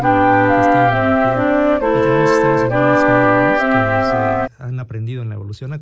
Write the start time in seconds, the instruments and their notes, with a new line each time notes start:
0.00 bassoon B3, clarinet D4, oboe G4, flute G5
0.48 flute F5
0.89 clarinet C4, bassoon C4, flute E5
1.35 clarinet D4, flute D5
1.80 bassoon A3, clarinet E4, oboe A4, flute C5
2.69 bassoon B3, clarinet D4, oboe G4, flute D5
3.58 bassoon C4, clarinet C4, flute E5
4.06 clarinet B3